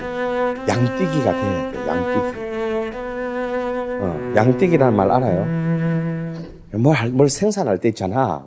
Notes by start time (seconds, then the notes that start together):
0.00 B3
0.56 C4
1.74 B3
2.33 A3
2.92 B3
4.10 B2
5.26 E3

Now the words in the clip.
양뛰기가 돼야 돼. 양뛰기. 어, 양뛰기라는 말 알아요? 뭘, 뭘 생산할 때 있잖아.